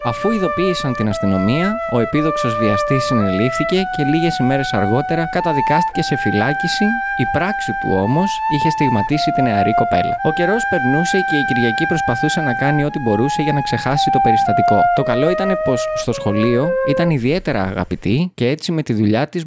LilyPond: \new Staff \with { instrumentName = "flute" } { \time 4/4 \tempo 4 = 112 d''2 e''2 | d''2 e''4 fis''4~ | fis''2 a''4 g''4~ | g''2. a''4~ |
a''4 f''2 g''4~ | g''1 | gis''2 g''4 f''4 | dis''2 cis''4 c''4 | }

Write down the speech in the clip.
Αφού ειδοποίησαν την αστυνομία, ο επίδοξος βιαστής συνελήφθηκε και λίγες ημέρες αργότερα καταδικάστηκε σε φυλάκιση η πράξη του όμως είχε στιγματίσει την νεαρή κοπέλα. Ο καιρός περνούσε και η Κυριακή προσπαθούσε να κάνει ό,τι μπορούσε για να ξεχάσει το περιστατικό. Το καλό ήταν πως στο σχολείο ήταν ιδιαίτερα αγαπητή και έτσι με τη δουλειά της